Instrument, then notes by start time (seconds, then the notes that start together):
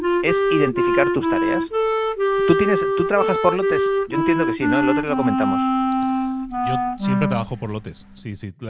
clarinet
0.00 F4
0.24 G4
0.72 F4
1.18 E4
1.70 A4
2.16 G4
3.13 A4
3.58 G4
4.09 E4
4.57 D4
5.06 C4
6.48 B3
6.96 G3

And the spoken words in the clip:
Es identificar tus tareas. ¿Tú, tienes, ¿Tú trabajas por lotes? Yo entiendo que sí, ¿no? El otro lo comentamos. Yo siempre trabajo por lotes, sí, sí.